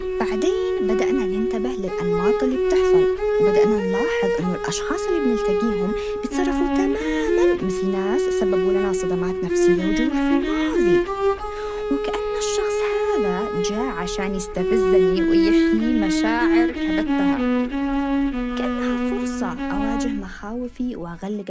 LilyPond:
\new Staff \with { instrumentName = "viola" } { \time 4/4 \tempo 4 = 95 fis'2. gis'4 | fis'4 gis'4 ais'4 gis'4~ | gis'2 cis'4 dis'8 f'8 | fis'2. f'8 dis'8 |
cis'8 dis'8 f'8 g'8 gis'2~ | gis'2. fis'4 | e'4 dis'4 e'8 dis'8 cis'8 b8 | cis'4 b2 cis'4 | }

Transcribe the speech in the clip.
بعدين بدأنا ننتبه للأنماط اللي بتحصل وبدأنا نلاحظ أنه الأشخاص اللي بنلتقيهم بيتصرفوا تماما مثل ناس سببوا لنا صدمات نفسية وجروح في الماضي. وكأن الشخص هذا جاء عشان يستفزني ويحيي مشاعر كبتها. كأنها فرصة أواجه مخاوفي وأغلق